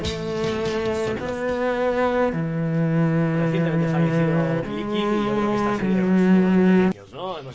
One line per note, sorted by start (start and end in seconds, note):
0.00 1.15 A3
1.19 2.32 B3
2.32 4.63 E3
4.64 5.79 G#3
5.80 6.92 F#3